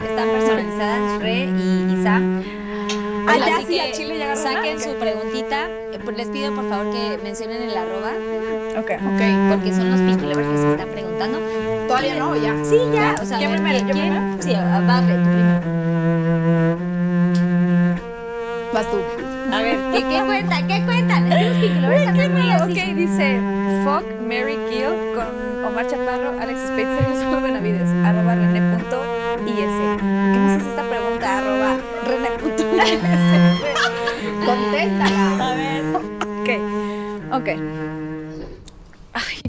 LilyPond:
\new Staff \with { instrumentName = "cello" } { \time 4/4 \tempo 4 = 50 a8 gis8 fis4 gis4 a4~ | a4 gis4 a4. g8 | fis8 d8 a4 d4 g4 | f4 e4 f4 ais4 |
c'4 f2 g4 | a4 b4 c'4 f4 | ais8 gis8 g8 ais8 c'8 ais8 a8 f8 | ais8 gis8 g8 dis8 gis4 dis4 | }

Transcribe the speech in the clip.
Están personalizadas, Re y, y Sam. Ah, ya, Así sí, que a Chile ya agarró una. Saquen Ok. su preguntita. Les pido, por favor, que mencionen el arroba, Ok. Ok. porque son los Pinky Lovers los que están preguntando. Todavía Y- no, ya. Sí, ya. ¿Ya? O sea, a ¿Yo ver, primero? ¿qui- ¿Yo quién? primero? Sí, a- va, Re, tú primero. Vas tú. A ver, ¿qué, qué cuentan? ¿Qué cuentan? Es que los qué muy. Ok, dice Fuck, Mary Kill con Omar Chaparro, Alex Spitzer y Osvaldo Benavides, arroba rené.is. ¿Por qué me haces esta pregunta? Arroba rené.is. güey? Contéstala. A ver. Ok. Ok. Ay,